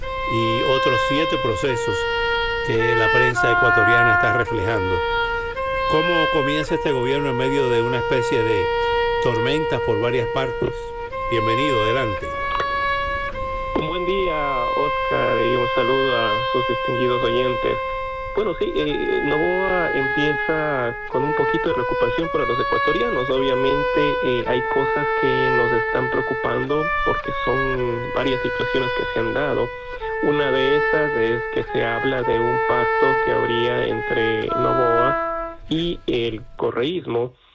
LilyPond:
\new Staff \with { instrumentName = "oboe" } { \time 4/4 \tempo 4 = 54 c''4. ais'4 a'8 f'4 | ais'4 c''4 ais'2~ | ais'2 c''4 cis''4 | c''1~ |
c''4 gis'2 a'8 b'8 | cis''4 b'4 a'2 | d''8 cis''8 b'2 a'4~ | a'8 gis'8 a'4. gis'8 e'4 | }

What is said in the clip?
y otros siete procesos que la prensa ecuatoriana está reflejando? ¿Cómo comienza este gobierno en medio de una especie de tormentas por varias partes? Bienvenido, adelante. Un buen día, Oscar, y un saludo a sus distinguidos oyentes. Bueno, sí, eh, Novoa empieza con un poquito de preocupación para los ecuatorianos. Obviamente eh, hay cosas que nos están preocupando porque son varias situaciones que se han dado. Una de esas es que se habla de un pacto que habría entre Novoa y el correísmo